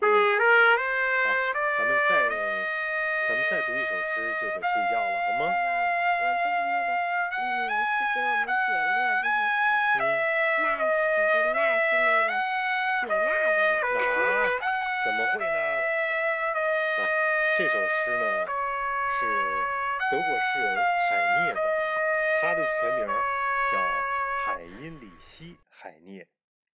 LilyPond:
\new Staff \with { instrumentName = "trumpet" } { \time 4/4 \tempo 4 = 78 gis'8 ais'8 c''4 d''4 dis''4~ | dis''2 f''2~ | f''4. fis''8 gis''4 fis''4 | gis''4 e''4 dis''4 e''4 |
fis''4 dis''4 b'4 fis''4 | e''4. dis''2~ dis''8 | cis''2 fis''4 f''4 | dis''2 cis''2 | }